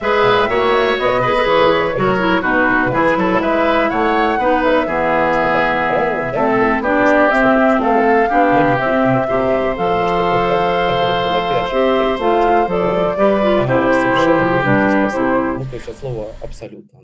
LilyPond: <<
  \new Staff \with { instrumentName = "flute" } { \time 4/4 \tempo 4 = 123 e''2 dis''4 cis''4~ | cis''4 b'2 e''4 | fis''4. e''2~ e''8~ | e''2 d''4 e''4 |
f''2 e''2 | f''1 | e''4 f''4 d''2 | c''2 b'4 c''4 | }
  \new Staff \with { instrumentName = "oboe" } { \time 4/4 b'4 cis''4. b'4. | ais'4 fis'4 gis'8 a'8 b'4 | cis''4 b'4 gis'2~ | gis'4 a'4 g'2 |
a'4 g'2 c''4~ | c''1~ | c''2. b'4 | g'1 | }
  \new Staff \with { instrumentName = "clarinet" } { \time 4/4 gis'4 fis'4. gis'16 a'16 gis'4 | fis'8 e'8 dis'4 e'2~ | e'4 dis'4 b2~ | b4 c'4 d'4 c'4~ |
c'4 d'4 c'4 g'4 | a'1 | g'4 f'4 a'4 g'8 f'8 | e'2 d'4 e'4 | }
  \new Staff \with { instrumentName = "bassoon" } { \time 4/4 gis4 ais4 b4 e4 | fis4 b,4 e8 fis8 gis4 | a4 b4 e2~ | e4 a4 b4 c'4 |
a4 b4 c'4 c4 | f1 | c'4 a4 f4 g4 | c4 e8 f8 g4 c4 | }
>>